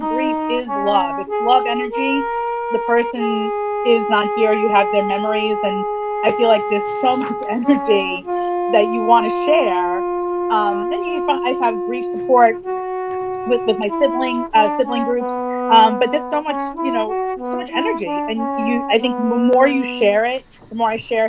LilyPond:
\new Staff \with { instrumentName = "saxophone" } { \time 4/4 \tempo 4 = 95 dis'4 cis'4 gis'4 ais'4~ | ais'4 gis'2.~ | gis'1 | cis'4 f'2.~ |
f'1 | fis'2 e'4 d'8 cis'8 | b2 cis'8 e'8 fis'8 b8 | e'8 d'8 cis'4 b2 | }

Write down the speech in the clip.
grief is love. It's love energy. The person is not here. You have their memories, and I feel like there's so much energy that you want to share. Um, then you I have grief support with with my sibling uh, sibling groups, um, but there's so much you know so much energy, and you I think the more you share it, the more I share